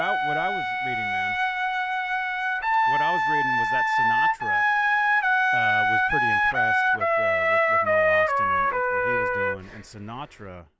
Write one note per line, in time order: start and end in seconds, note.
0.00 2.61 F#5
2.62 4.36 A5
4.39 5.22 G#5
5.22 6.09 F#5
6.09 6.53 G#5
6.53 6.97 F#5
7.00 7.85 E5
7.85 8.28 D#5
8.28 8.71 C#5
8.72 9.58 B4